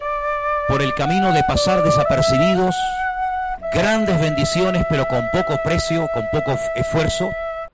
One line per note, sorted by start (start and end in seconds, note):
0.00 1.00 D5
1.01 1.52 F#5
1.53 2.04 D5
2.04 2.54 E5
2.54 3.57 F#5
3.61 7.68 E5